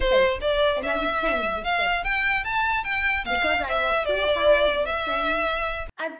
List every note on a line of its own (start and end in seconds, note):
0.00 0.39 C5
0.41 0.81 D5
0.83 1.64 E5
1.64 2.04 F5
2.04 2.44 G5
2.44 2.84 A5
2.84 3.24 G5
3.25 3.65 F5
3.68 4.05 E5
4.05 4.85 D5
4.85 5.87 E5